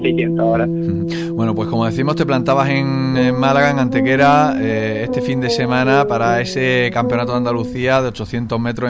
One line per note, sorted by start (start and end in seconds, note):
0.00 3.12 E3
3.15 3.89 B3
3.89 4.66 C4
4.66 5.05 C#4
5.06 5.44 B3
5.44 5.82 A#3
5.82 6.21 G#3
6.24 7.00 F#3
7.00 7.78 B3